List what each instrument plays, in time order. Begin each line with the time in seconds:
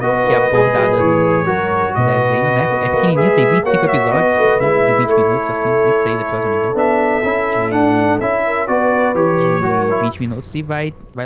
0.00 tuba B3, trombone F#4, horn B4, trumpet D#5
0.26 tuba A#3
0.51 tuba G#3, trombone G#4
0.75 tuba F#3
0.98 tuba E3, trumpet C#5
1.45 tuba F#3, trombone F#4, horn A#4
1.94 tuba B2, horn B4, trumpet D#5
2.70 tuba B3
2.92 tuba A#3
3.15 tuba G#3, trombone G#4, trumpet E5
3.63 tuba A#3, trombone F#4, horn C#5, trumpet F#5
3.87 trumpet E5
4.11 tuba B3, horn B4, trumpet D#5
4.37 tuba A3
4.59 tuba G#3, trombone E4, trumpet E5
5.05 tuba A3, horn A4, trumpet C#5
6.74 tuba B3, trombone D4, trumpet E5
7.23 tuba C#4, trombone E4
7.70 tuba D4, trombone D4, trumpet F#5
8.20 tuba C#4, trombone E4, trumpet E5
8.46 horn A#4
8.67 tuba B3, trombone F#4, horn B4, trumpet D5
9.14 tuba E3, trombone G4, trumpet C#5
9.59 tuba F#3, trombone F#4, horn A#4
9.90 trombone E4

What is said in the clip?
que é abordada no, no, no, desenho, né? É pequenininho, tem 25 episódios, né? De 20 minutos, assim, 26 episódios, se não me engano. De, de 20 minutos. E vai, vai